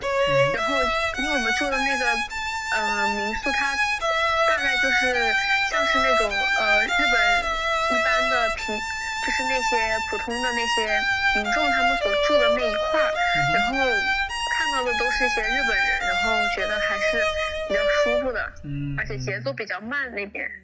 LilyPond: \new Staff \with { instrumentName = "violin" } { \time 4/4 \tempo 4 = 105 cis''4 e''4 fis''4 gis''4 | a''2 gis''4 e''4 | fis''4 g''4 e''4 g''4 | f''4 e''2 a''4~ |
a''2 ais''4 g''4 | f''4 d''4 dis''4 f''4 | g''4 ais''4 gis''4 g''4 | f''4 dis''2 d''4 | }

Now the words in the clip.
嗯。然后，因为我们住的那个呃民宿，它大概就是像是那种呃日本一般的平，就是那些普通的那些民众他们所住的那一块儿，然后看到的都是一些日本人，然后觉得还是比较舒服的。嗯。而且节奏比较慢那边。